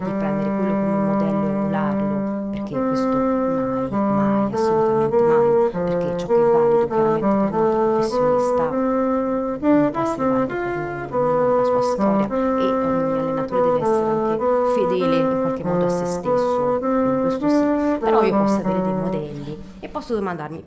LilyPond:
\new Staff \with { instrumentName = "bassoon" } { \time 4/4 \tempo 4 = 100 g1~ | g8 c'2 g4 a8~ | a8 ais4 f4 ais4 a8 | g8 a4 b4 c'4. |
d'8 e'8 c'8 f'4 b4. | g8 c'2 b8 a4 | b4 c'4 f4 b4 | c'4 d'4 a8 g8 fis4 | }